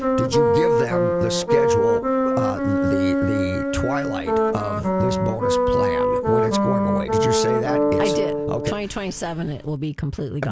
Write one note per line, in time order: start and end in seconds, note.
0.00 0.28 C4
0.31 0.87 A#3
0.88 1.45 F3
1.46 2.01 A#3
2.01 2.54 C4
2.54 4.22 C#4
4.25 4.53 A3
4.53 4.81 G#3
4.82 5.38 F#3
5.38 6.22 B3
6.22 6.49 A3
6.49 7.05 G3
7.07 7.63 A3
7.63 8.75 D3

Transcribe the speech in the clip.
Did you give them the schedule, uh, the the twilight of this bonus plan when it's going away? Did you say that? I did. Okay. 2027, it will be completely gone.